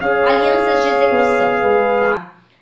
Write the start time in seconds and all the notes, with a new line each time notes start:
0.00 C#4 G#4 C#5 F5
1.10 B3
1.60 G#3 B4